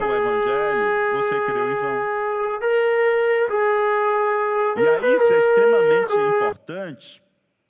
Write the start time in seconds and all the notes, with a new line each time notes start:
0.00 G#4
2.61 A#4
3.49 G#4
4.76 A#4
5.02 B4
5.19 A#4
6.09 G#4